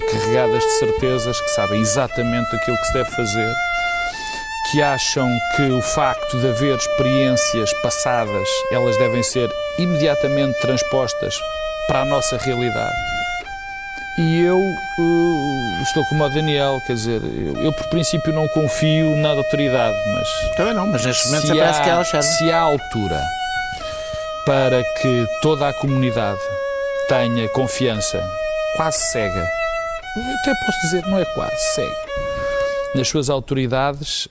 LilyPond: \new Staff \with { instrumentName = "violin" } { \time 4/4 \tempo 4 = 58 a'4 d''4 e''4 f''4 | a''4 f''8 dis''8 d''2 | c''4 d''2 dis''4 | f''4 g''2.~ |
g''4 dis''2.~ | dis''4 e''4 fis''4 dis''4~ | dis''4 cis''2 dis''4 | e''4 fis''4 dis''4 cis''4 | }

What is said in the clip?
carregadas de certezas, que sabem exatamente aquilo que se deve fazer que acham que o facto de haver experiências passadas, elas devem ser imediatamente transpostas para a nossa realidade. E eu uh, estou como o Daniel, quer dizer, eu, eu, por princípio não confio na autoridade, mas. Também não, mas neste momento parece há, que ela serve. Se há altura para que toda a comunidade tenha confiança quase cega, até posso dizer, não é quase cega, nas suas autoridades